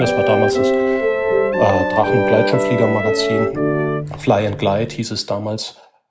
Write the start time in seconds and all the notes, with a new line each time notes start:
0.00 B3 G4 D5 G5
0.52 C4 C5 E5
1.00 A3 A4
1.30 G3
1.51 F#3 D4 A5
2.02 G3 B4 G5
2.52 E5
3.02 A3 C#4 A4
3.29 G4
3.53 D3 A3 F#4 D5